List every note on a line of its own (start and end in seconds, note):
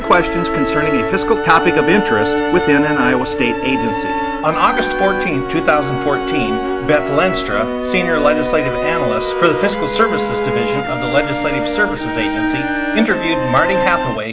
0.00 1.14 C#4
0.00 1.12 E4
0.00 4.46 A4
0.00 1.11 E5
1.12 5.29 D4
1.12 3.34 D4
1.12 3.35 F#5
3.34 4.43 C#4
3.34 4.47 A5
4.43 5.27 B3
4.43 4.74 B4
4.43 5.31 G5
4.74 8.61 F#4
5.28 7.50 A#3
5.28 7.51 C#4
5.28 6.95 F#5
6.95 7.49 E5
7.49 9.16 B3
7.49 8.62 B3
7.49 9.71 D#5
8.61 9.73 F#4
8.61 10.84 B4
9.16 9.72 A#3
9.71 10.84 G#3
9.71 10.85 G#4
9.71 11.94 F5
10.85 11.96 A#3
10.85 11.96 D4
10.85 13.08 A#4
11.96 14.17 D#4
11.96 12.51 D#4
11.96 13.07 G5
12.51 13.07 D4
13.07 14.17 C4
13.07 14.17 C5
13.07 14.17 A5